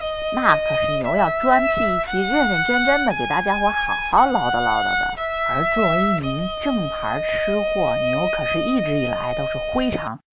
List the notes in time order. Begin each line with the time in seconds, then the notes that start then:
0.00 D#5
1.04 E5
2.06 F#5
3.09 G#5
4.17 F#5
5.16 E5
6.23 D#5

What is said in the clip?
那可是牛要专辟一期，认认真真的给大家伙好好唠叨唠叨的。而作为一名正牌吃货，牛可是一直以来都是非常。